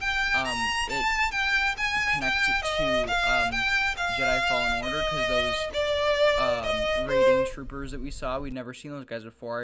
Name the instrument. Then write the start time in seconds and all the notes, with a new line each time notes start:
violin
0.00 G5
0.44 A#5
0.89 A5
1.31 G5
1.77 G#5
2.20 G5
2.62 D#5
3.07 F5
3.51 G5
3.97 F5
4.82 D#5
5.73 D5
6.63 D#5
7.08 C5